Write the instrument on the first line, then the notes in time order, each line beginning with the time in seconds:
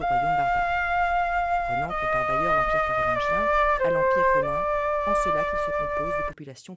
flute
0.00 F5
1.89 D#5
3.15 D5
3.79 C5
4.42 D5